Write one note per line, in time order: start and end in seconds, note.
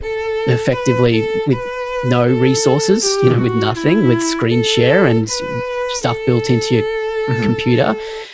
0.02 0.70 A4
0.70 1.07 B4
1.12 1.49 A4
1.51 2.26 B4
2.26 3.01 A4
3.01 3.38 G4
3.38 3.75 F#4
3.75 4.49 E4
4.49 5.24 A4
5.28 6.01 B4
6.01 8.26 A4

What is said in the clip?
effectively with no resources, you know, mm-hmm. with nothing, with screen share and stuff built into your mm-hmm. computer.